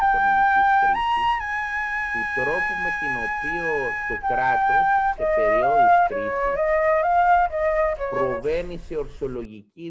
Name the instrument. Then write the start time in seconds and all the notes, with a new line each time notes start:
flute
0.00 G5
0.94 A#5
1.40 G#5
4.21 G5
5.18 D#5
5.62 F5
6.10 C#5
6.56 D#5
7.02 F5
7.49 D#5
7.97 C#5